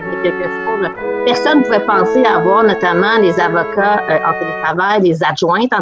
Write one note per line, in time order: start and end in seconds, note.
0.00 0.96 F#3
0.00 0.96 C#4
0.00 0.96 F#4
0.00 0.94 A4
0.96 1.90 G#3
0.96 1.89 B3
0.96 2.85 E4
0.96 1.89 B4
1.89 2.82 A3
1.89 3.31 A3
1.89 3.77 C#5
2.84 3.77 E4
2.84 4.70 A4
3.31 3.74 G#3
3.74 4.68 F#3
3.74 4.70 F#4
3.74 4.70 D#5